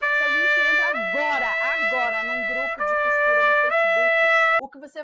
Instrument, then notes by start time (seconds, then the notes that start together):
trumpet
0.01 D5
0.93 E5
2.79 D5
3.70 E5